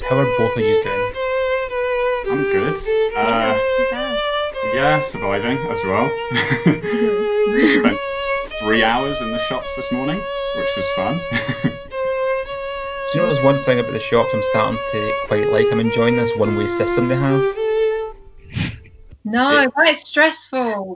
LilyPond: \new Staff \with { instrumentName = "violin" } { \time 4/4 \tempo 4 = 106 b'4 a'8 b'8 c''4 b'4 | g'4 a'8 ais'8 c''4 d''4 | c''4 ais'2. | gis'2 cis''4 dis''8 cis''16 dis''16~ |
dis''4 cis''2.~ | cis''4 c''4 cis''2~ | cis''4 c''4 cis''4 gis'4 | ais'4 f'4. g'8 a'4 | }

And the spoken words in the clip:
How are both of you doing? I'm good. Uh, Yeah, bad. yeah, surviving as well. Mhm. Spent three hours in the shops this morning, which was fun. Do you know there's one thing about the shops I'm starting to quite like? I'm enjoying this one way system they have. No, it's stressful.